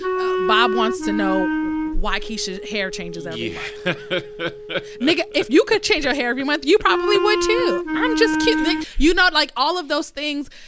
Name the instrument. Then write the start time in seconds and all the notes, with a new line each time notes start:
clarinet
0.00 F#4
0.97 D#4
1.95 G#4
6.86 F4
7.84 D#4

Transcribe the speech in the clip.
uh, Bob wants to know why Keisha's hair changes every month. Nigga if you could change your hair every month you probably would too i'm just cute like, you know like all of those things